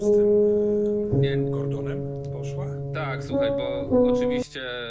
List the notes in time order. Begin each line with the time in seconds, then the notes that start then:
0.00 G#3
1.12 C#3
3.30 C#4
3.90 B3